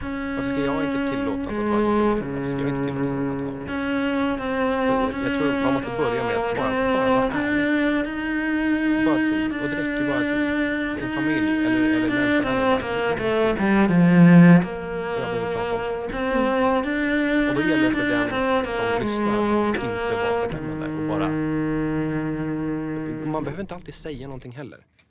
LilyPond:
\new Staff \with { instrumentName = "cello" } { \time 4/4 \tempo 4 = 82 cis'2 gis4 cis4~ | cis4 cis'4 c'4 cis'4 | ais4 c'4 d'4 dis'4~ | dis'4 d'2 dis'4~ |
dis'8 d'8 c'8 ais8 a8 g8 f4 | ais2 c'4 d'4 | dis'8 d'8 c'8 ais8 gis4 ais4 | dis1 | }